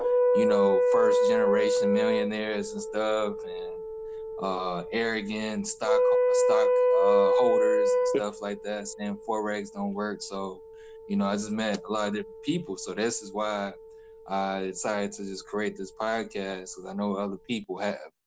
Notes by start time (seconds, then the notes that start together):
0.00 B4
2.33 A4
5.85 B4
8.20 A4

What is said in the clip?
you know, first generation millionaires and stuff and uh, arrogant stock stock uh, holders and stuff like that saying forex don't work. So, you know, I just met a lot of different people. So this is why I decided to just create this podcast because I know other people have